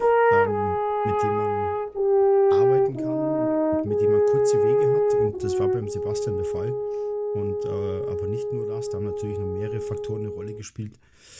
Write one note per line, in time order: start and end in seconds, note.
0.00 0.46 A#4
0.46 1.91 G#4
1.94 2.91 G4
2.94 3.86 D#4
3.86 5.31 G#4
5.33 5.81 F#4
5.81 10.61 G#4